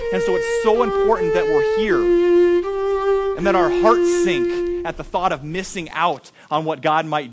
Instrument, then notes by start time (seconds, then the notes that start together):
viola
0.00 A#4
0.75 G4
1.16 A4
1.88 F4
2.63 G4
3.41 F4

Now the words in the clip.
And so it's so important that we're here and that our hearts sink at the thought of missing out on what God might